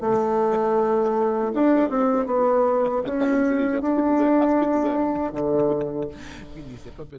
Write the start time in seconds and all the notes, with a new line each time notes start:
0.00 A3
1.53 D4
1.89 C4
2.25 B3
3.06 C#4
3.80 D4
5.32 D3